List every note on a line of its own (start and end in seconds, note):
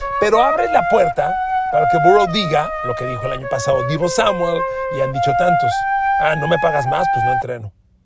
0.00 0.28 C#5
0.32 0.57 D#5
0.57 1.14 F5
1.15 1.71 F#5
1.71 2.26 F5
2.26 3.40 D#5
3.41 3.98 C#5
4.01 5.13 C5
5.13 5.70 F5
5.70 6.27 G5
6.27 6.84 G#5
6.85 7.42 G5